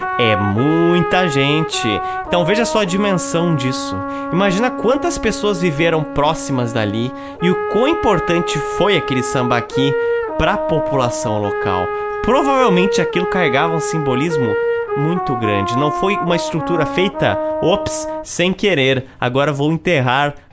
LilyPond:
\new Staff \with { instrumentName = "trombone" } { \time 4/4 \tempo 4 = 105 fis'4 gis'2 fis'4 | dis'4 cis'2.~ | cis'1~ | cis'4 gis'2.~ |
gis'4 ais'4 dis'2 | gis'2 ais'4 gis'4~ | gis'4 ais'4 gis'8 fis'8 f'4~ | f'8 dis'8 cis'4 dis'2 | }